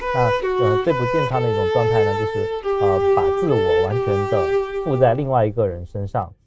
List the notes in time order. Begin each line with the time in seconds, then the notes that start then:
0.00 B4
0.42 F#4
0.88 B4
1.33 A4
2.62 G4
3.49 A4
3.90 G4